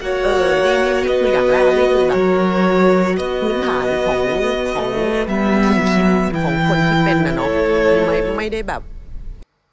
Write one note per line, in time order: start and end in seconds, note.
0.00 1.05 A#3
0.00 5.27 F#4
0.00 1.05 C#5
0.00 1.06 F#5
1.05 2.12 B3
1.05 2.10 B4
1.05 2.11 D#5
2.11 3.18 F#3
2.11 3.16 A#4
2.11 3.16 C#5
3.16 4.75 B3
3.16 7.37 B4
3.16 5.27 D#5
4.77 5.27 A3
5.27 5.75 G3
5.27 6.32 B3
5.27 6.33 E5
5.75 6.28 F#3
6.32 7.37 E3
6.32 8.42 E4
6.32 7.37 G5
7.37 8.42 A3
7.37 8.42 A4
7.37 8.43 C#5